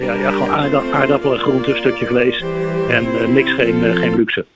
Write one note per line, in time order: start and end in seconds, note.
0.00 0.61 G3
0.00 0.58 D4
0.00 0.61 G4
0.00 0.59 A#4
0.59 1.20 A3
0.59 1.19 C4
0.59 2.40 F4
0.59 1.19 C5
1.20 2.39 A#3
1.20 2.40 A#3
1.20 2.39 D5
2.39 2.99 E3
2.39 3.01 G3
2.39 3.00 G4
2.39 3.59 C5
3.00 3.60 C3
3.00 4.20 C4
3.00 3.59 E4
3.59 4.20 F3
3.59 4.19 F4
3.59 4.19 A4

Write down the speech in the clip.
ja, ja gewoon aarda aardappelen, groenten, stukje vlees. En uh, niks, geen, uh, geen luxe.